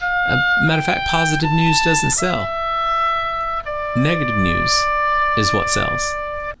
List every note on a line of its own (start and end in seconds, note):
0.00 0.71 F5
0.71 1.42 G5
1.42 2.16 A5
2.17 3.63 E5
3.65 6.54 D5